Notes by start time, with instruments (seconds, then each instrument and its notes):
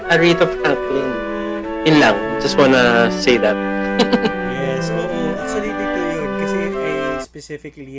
0.00 cello A#3, viola F#4, oboe C#5, clarinet F#5
0.27 clarinet E5
0.55 cello B3, oboe B4, clarinet D5
0.85 cello A3
1.10 cello G#3, viola E4
1.62 cello A3, oboe A4, clarinet C#5
2.45 cello G3
2.69 cello F#3, viola D4, clarinet D5
3.23 cello G3, oboe G4, clarinet B4
4.32 cello F#3
4.54 cello E3, viola G3, clarinet C5
4.85 viola A3
5.09 cello G3, viola B3, clarinet D5
5.36 cello A3, viola C4, oboe F#4
5.64 cello B3, viola D4, oboe G4
6.16 cello G3, viola G4, oboe B4
6.71 cello C4, oboe C5, clarinet E5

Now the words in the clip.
Aretha Franklin. Yun lang. Just wanna say that. Yes, oo. Actually, dito yun. Kasi I specifically